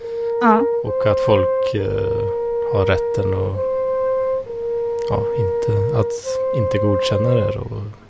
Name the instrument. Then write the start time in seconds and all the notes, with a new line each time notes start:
horn
0.00 A#4
0.85 C5
1.77 A#4
3.54 C5
4.46 A#4
6.23 C5